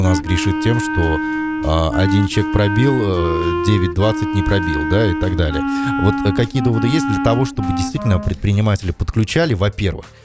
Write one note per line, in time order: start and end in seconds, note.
0.00 0.21 D4
0.23 1.87 D#4
1.87 2.28 D4
2.29 3.11 D#4
3.12 3.94 F4
3.96 5.45 D#4
5.45 6.48 C#4
6.50 6.69 C4
6.69 7.52 C#4
7.53 7.91 C4
7.91 8.32 G#3